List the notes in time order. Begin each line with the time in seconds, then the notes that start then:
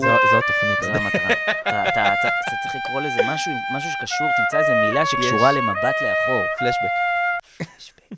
0.01 C5
0.40 D5
0.81 D#5
1.65 F5
2.43 G5
4.10 F5
4.51 D#5
4.92 C#5
5.74 D#5
6.58 F5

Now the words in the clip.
זו- זו התוכנית, זו יודע. המטרה. אתה- אתה- אתה אתה צריך לקרוא לזה משהו משהו שקשור, תמצא איזה מילה שקשורה יש. למבט לאחור. פלשבק. פלשבק.